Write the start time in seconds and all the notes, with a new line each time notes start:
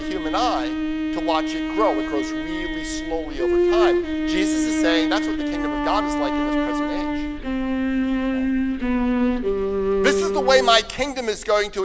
0.00 D#4
3.37 F4
4.03 D#4
5.37 D4
7.43 C4
8.80 B3
9.43 G3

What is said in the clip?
human eye to watch it grow. It grows really slowly over time. Jesus is saying that's what the kingdom of God is like in this present age. Right? This is the way my kingdom is going to